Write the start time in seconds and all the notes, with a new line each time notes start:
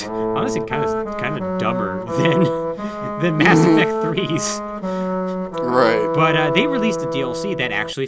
0.00 A2
0.69 A3
1.04 G#3
1.39 F#3
2.05 E3
2.76 G#3
3.44 A3
4.15 G#3
4.81 F#3
5.50 E3